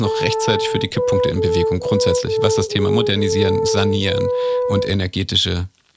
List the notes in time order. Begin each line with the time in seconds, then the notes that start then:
0.02 A4
0.94 B4
1.34 A4
1.80 B4
2.24 A4
2.68 G#4
3.13 A4
4.01 B4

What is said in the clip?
noch rechtzeitig für die Kipppunkte in Bewegung grundsätzlich, was das Thema Modernisieren, Sanieren und energetische